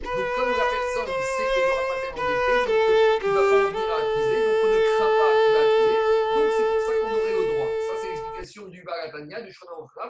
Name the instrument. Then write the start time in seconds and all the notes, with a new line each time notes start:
violin
0.04 B4
1.06 C5
2.17 B4
2.66 A4
3.21 G4
3.73 A4